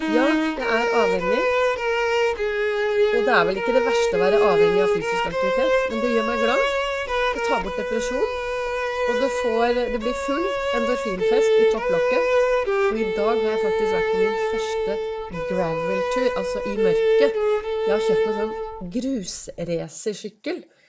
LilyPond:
\new Staff \with { instrumentName = "violin" } { \time 4/4 \tempo 4 = 102 dis'4 ais'4 b'4 ais'4 | gis'2 ais'4 gis'4~ | gis'8 ais'8 c''4 cis''2 | b'8 ais'8 b'2.~ |
b'4 cis''2 a'4 | b'4. g'8 a'2~ | a'2 b'2~ | b'8 a'4 gis'8 a'2 | }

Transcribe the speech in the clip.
Ja, jeg er avhengig. Og det er vel ikke det verste å være avhengig av fysisk aktivitet, men det gjør meg glad. Det tar bort depresjon. Og det, får, det blir full endorfinfest i topplokket. Og i dag har jeg faktisk vært på min første gravel-tur, altså i mørket. Jeg har kjøpt meg sånn grusracersykkel.